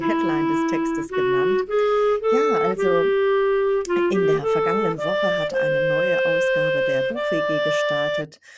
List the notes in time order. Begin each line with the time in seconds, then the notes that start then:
0.00 E4
1.09 F#4
1.67 G#4
2.20 A4
2.76 G4
3.86 F4
4.12 G4
4.40 A4
4.97 D5
5.51 C5
7.14 D5